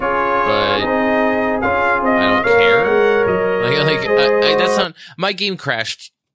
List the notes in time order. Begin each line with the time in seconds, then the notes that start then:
0.00 C#4 F4 G#4 C#5
0.78 C4 D#4 D#5
1.61 C#4 F4 F5
2.01 C4 D#5
2.42 A#3 A#4 C#5 F5
2.84 G#3 F#5
3.26 F#3 D#5
4.05 G#3 G#4 C5
4.45 F#4